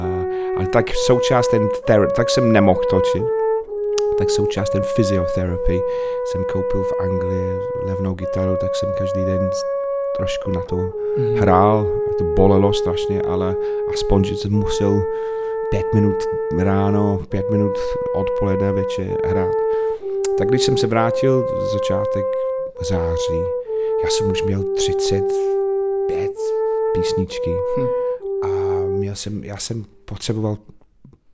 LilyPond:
\new Staff \with { instrumentName = "horn" } { \time 4/4 \tempo 4 = 66 fis'4 b'4 cis''4 b'8 a'8 | gis'4 cis''4 b'2~ | b'4 cis''2~ cis''8 b'16 a'16 | gis'1 |
a'2. b'4~ | b'4 a'4 g'4 c''4~ | c''4 b'4 a'4 g'4~ | g'4 a'4 b'4 g'4 | }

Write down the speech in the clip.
ale tak součást ten tak jsem nemohl točit. tak součást ten physiotherapy jsem koupil v Anglii levnou gitaru, tak jsem každý den trošku na to mm-hmm. hrál. A to bolelo strašně, ale aspoň, že jsem musel pět minut ráno, pět minut odpoledne večer hrát. Tak když jsem se vrátil začátek září, já jsem už měl 35 písničky hm. a měl jsem, já jsem potřeboval